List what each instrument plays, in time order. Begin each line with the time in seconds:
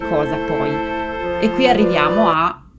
0.00 bassoon A3, viola E4, flute A4, clarinet C5
1.17 bassoon F3, viola F4
1.76 flute B4, clarinet D5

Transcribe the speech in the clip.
cosa poi. E qui arriviamo al